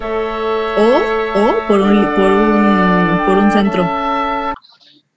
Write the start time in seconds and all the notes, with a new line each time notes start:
0.00 A3 A4 C#5 E5
1.79 D4 D5 F#5
3.17 G5
3.63 C#4 E5 A5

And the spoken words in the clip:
O, o por un por un por un centro.